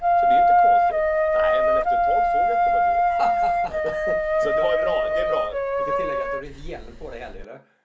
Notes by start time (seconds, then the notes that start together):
0.00 F5
0.91 D#5
1.84 F5
3.70 D#5
5.51 C#5